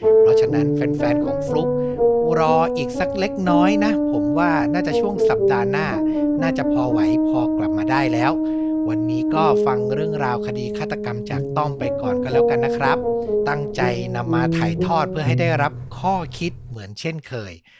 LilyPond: \new Staff \with { instrumentName = "tuba" } { \time 4/4 \tempo 4 = 122 a4 d4 d'8 cis'8 b4 | ais4 b4 cis'4 d'4~ | d'2 ais8 a8 g4 | dis'8 d'8 c'8 d'8 dis'2~ |
dis'2. gis4~ | gis2. cis4 | cis'8 b8 ais4 b8 ais8 gis4 | fis4 e4 fis4 b,4 | }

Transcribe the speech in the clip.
เพราะฉะนั้นแฟนๆของฟลุกรออีกสักเล็กน้อยนะ ผมว่าน่าจะช่วงสัปดาห์หน้าน่าจะพอไหวพอกลับมาได้แล้ววันนี้ก็ฟังเรื่องราวคดีฆาตกรรมจากต้อมไปก่อนก็แล้วกันนะครับตั้งใจนำมาถ่ายทอดเพื่อให้ได้รับข้อคิดเหมือนเช่นเคย